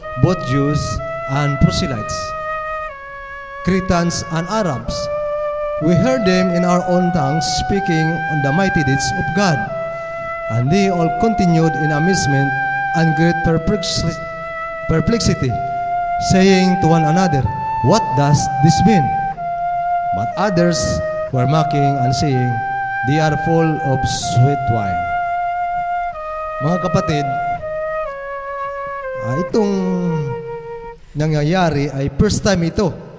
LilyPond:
\new Staff \with { instrumentName = "flute" } { \time 4/4 \tempo 4 = 62 dis''4 e''4 dis''4 cis''4~ | cis''4 d''4 e''4 fis''4 | g''2 e''4 f''4 | g''2 e''2 |
f''4 g''4 a''4 g''4 | f''4 dis''4 f''4 g''4~ | g''4 f''2 dis''4 | f''8 dis''8 cis''4 c''8 ais'4. | }